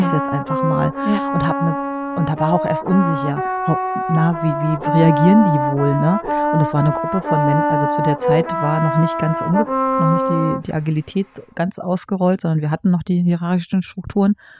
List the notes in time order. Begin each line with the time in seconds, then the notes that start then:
0.00 C#4
0.46 C4
0.93 C#4
2.36 D#4
2.88 C#4
3.35 F#4
4.32 E4
4.83 D4
5.76 E4
6.26 D4
6.75 E4
7.23 D4
8.19 B3
8.44 E4
9.53 D4
9.65 C4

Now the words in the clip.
das jetzt einfach mal ja. und habe eine und da war auch erst unsicher, na, wie, wie reagieren die wohl, ne? Und das war eine Gruppe von Männern, also zu der Zeit war noch nicht ganz umge, noch nicht die, die Agilität ganz ausgerollt, sondern wir hatten noch die hierarchischen Strukturen